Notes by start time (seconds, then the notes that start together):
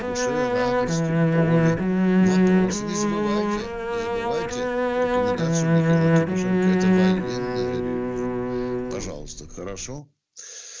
0.00 B3
0.87 E3
1.79 F#3
2.72 G#3
3.60 A#3
4.49 B3
5.38 E3
6.27 F#3
7.19 B2